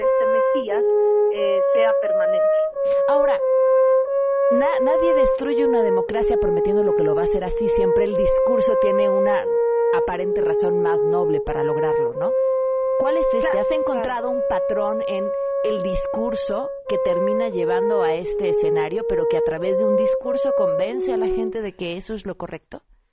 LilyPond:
\new Staff \with { instrumentName = "horn" } { \time 4/4 \tempo 4 = 89 c''4 gis'4 cis''4 dis''4 | cis''4 c''4 cis''4 c''4 | ais'4 gis'2 ais'4 | c''2 ais'4 gis'4~ |
gis'4 ais'4 c''2~ | c''4 cis''2.~ | cis''4 c''4 ais'4 gis'4 | ais'4 c''4 cis''4 fis'4 | }